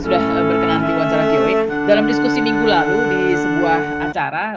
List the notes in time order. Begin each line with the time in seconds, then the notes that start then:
0.00 A2 C#4 E4 A4
0.81 A3 A4 E5
1.66 D3 D4 F#5